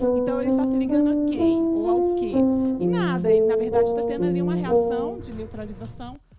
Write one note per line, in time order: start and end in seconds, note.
0.00 0.44 B3
0.44 0.89 C4
0.89 1.36 D4
1.38 1.84 E4
1.84 2.31 F4
2.32 2.79 C4
2.79 3.24 F3
3.24 3.71 A3
3.72 4.18 A#3
4.18 4.65 F3
4.68 5.15 A#3